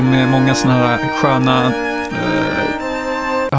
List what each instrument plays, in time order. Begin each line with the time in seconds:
0.00 cello D4, saxophone F4, flute A#4, violin G#5
0.70 saxophone D#4, cello D#4, violin G5
1.40 saxophone A#3, cello D4, violin G#5
2.09 cello D#4, saxophone D#4, violin G5
2.47 cello D4
2.79 cello C4, flute C5, violin A5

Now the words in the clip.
med många sådana här sköna... Eh, jag